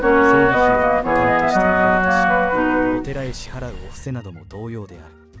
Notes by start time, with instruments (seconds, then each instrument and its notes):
0.00 bassoon A#3, clarinet C#4, oboe F#4, flute C#5
0.51 clarinet B3, bassoon B3, flute D#5
0.79 clarinet A#3
1.02 bassoon E3, clarinet B3, oboe G#4, flute C#5
1.26 flute D#5
1.41 flute E5
1.50 bassoon F#3, oboe F#4, flute D#5
2.01 clarinet A#3, flute C#5
2.28 flute B4
2.52 bassoon B2, clarinet D#4